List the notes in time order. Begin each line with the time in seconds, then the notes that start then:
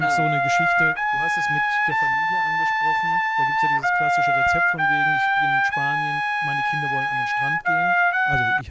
0.00 F5
0.96 G#5
1.90 A5
3.82 F5
4.77 G5
5.71 G#5
7.65 F5
8.12 F#5